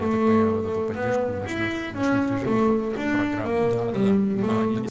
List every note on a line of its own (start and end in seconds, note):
0.00 0.95 A3
0.95 1.44 B3
1.46 1.94 E4
1.94 2.43 C#4
2.45 2.94 A3
2.96 3.43 D4
3.43 3.93 A#3
3.93 4.42 G3
4.42 4.89 A3